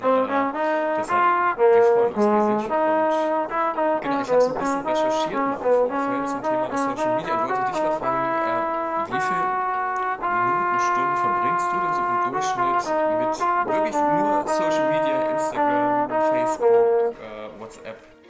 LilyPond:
\new Staff \with { instrumentName = "trombone" } { \time 4/4 \tempo 4 = 112 c'8 cis'8 dis'4 f'4 ais4 | gis4 dis'4. e'8 dis'8 cis'8 | b8 cis'8 dis'4 cis'8 b8 cis'4 | dis'8 cis'8 dis'8 e'8 fis'8 dis'8 e'4~ |
e'4 fis'2 f'4~ | f'2. fis'8 f'8 | dis'4 f'8 dis'8 d'4 dis'4~ | dis'4 d'4 dis'4 ais4 | }